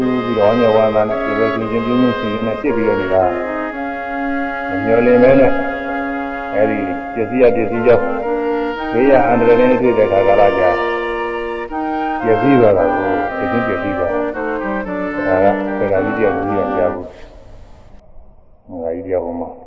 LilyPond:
<<
  \new Staff \with { instrumentName = "flute" } { \time 4/4 \tempo 4 = 113 dis''2 e''4 dis''4~ | dis''4 cis''4 dis''4 f''4~ | f''1~ | f''1~ |
f''8 g''4 a''4 ais''4.~ | ais''2 g''4 f''4 | g''8 f''8 dis''4 d''4 c''4 | d''8 c''8 ais'4 a'8 g'4. | }
  \new Staff \with { instrumentName = "oboe" } { \time 4/4 c''2 cis''4 c''4~ | c''4 ais'4 gis'2~ | gis'1~ | gis'2~ gis'8 f'4 ais'8~ |
ais'4. c''4 d''4.~ | d''2 ais'4 c''4 | g'2. fis'8 g'8 | a'4. g'8 fis'4 d'4 | }
  \new Staff \with { instrumentName = "clarinet" } { \time 4/4 gis'1~ | gis'4 f'8 fis'8 f'8 dis'8 cis'4~ | cis'1~ | cis'2~ cis'8 f'8 c'8 d'8~ |
d'8 dis'2 f'4.~ | f'2 dis'2 | d'4 c'4. d'8 dis'4 | d'2 c'8 ais4. | }
  \new Staff \with { instrumentName = "bassoon" } { \time 4/4 gis2 cis'4 gis4~ | gis4 ais4 c'4 cis'4~ | cis'2 cis2~ | cis2~ cis8 a4 ais8~ |
ais8 dis'8 d'8 c'4 ais4.~ | ais2 dis'4 a4 | b4 c'4. ais8 a8 g8 | fis8 d8 g4 d4 g,4 | }
>>